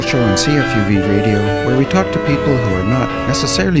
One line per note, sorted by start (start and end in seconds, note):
0.00 0.47 B3
0.00 0.91 E4
0.00 0.44 D5
0.00 0.92 G5
0.44 0.92 C#4
0.44 0.90 E5
0.92 1.83 D4
0.92 1.84 D4
0.92 1.83 A4
0.92 1.82 F#5
1.82 2.73 G#3
1.82 2.75 D#4
1.82 2.73 B4
1.82 3.64 E5
2.73 3.64 A#3
2.73 3.65 C#4
2.73 3.64 C#5